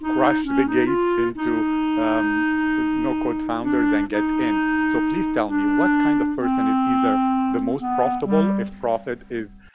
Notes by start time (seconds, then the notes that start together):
0.00 D#4
0.44 C#4
0.67 D#4
0.85 F4
1.35 D#4
3.61 D4
4.10 D#4
5.45 D4
6.37 C4
7.78 B3
8.22 G3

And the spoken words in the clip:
crush the gates into um, no code founders and get in. So please tell me what kind of person is either the most profitable if profit is